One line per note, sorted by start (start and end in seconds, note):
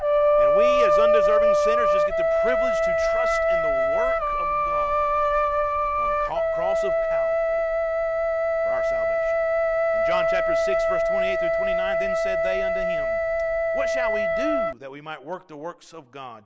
0.00 2.09 D5
2.09 4.19 E5
4.19 6.30 D5
6.33 14.73 E5